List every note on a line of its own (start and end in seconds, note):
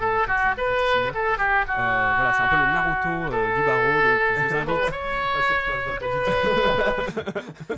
0.00 0.27 A4
0.27 0.54 F#4
0.57 1.12 B4
1.14 1.37 A4
1.37 1.65 G4
1.67 3.30 F#4
3.31 4.66 A4
4.66 4.91 B4
4.91 6.00 C#5
6.01 7.09 B4